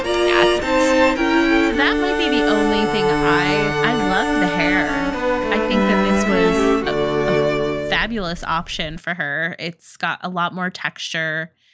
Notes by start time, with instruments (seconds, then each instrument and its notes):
0.00 cello A#3, viola F4, violin D5 A#5
0.61 cello C4, viola D#4, violin C5 A5
1.15 cello C#4, viola E4, violin A#4 G5
1.48 violin A4
1.73 cello D4, viola D4, violin F#5
2.86 cello D3
4.02 cello D4
4.87 cello C#4
5.13 cello B3, violin B4
5.43 cello A3
5.69 cello G3, violin E5
6.26 cello A3, viola C#4, violin A4
6.56 violin G4
6.80 cello D3, viola A3, violin F#4 D5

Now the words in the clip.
yeah, it's so that might be the only thing i i love the hair i think that this was a, a fabulous option for her it's got a lot more texture